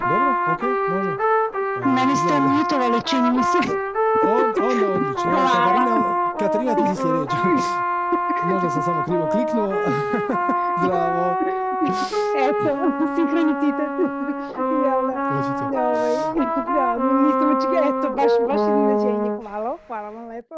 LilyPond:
\new Staff \with { instrumentName = "trombone" } { \time 4/4 \tempo 4 = 99 f'4 g'4 a'8 g'8 f'4~ | f'4 e'8 f'8 g'8 a'4 g'8~ | g'8 f'2 dis'8 d'8 c'8 | f'2. dis'4 |
gis'4 f'4 fis'2 | gis'4 cis'2. | c'4 cis'4 dis'4 e'8 f'8 | c'2 ais8 gis4. | }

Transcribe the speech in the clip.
Dobro, ok, može. E, Meni ste mutovali, čini mi se. On, onda odlično. Katarina, Katarina, ti si sljedeća. Možda sam samo krivo kliknuo. Zdravo. Eto, sinkronicitet. Jel da? Očito. Ovaj, da, nisam očekala. Eto, baš, baš iznenađenje. Hvala, hvala vam lepo.